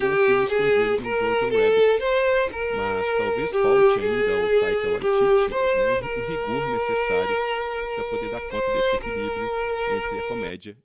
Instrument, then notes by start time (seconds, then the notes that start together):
violin
0.00 G4
0.49 G#4
1.04 A#4
1.50 A4
1.99 C5
2.52 A#4
3.51 G4
4.00 G#4
5.01 G4
5.51 C5
6.01 A#4
8.50 C5
9.01 A#4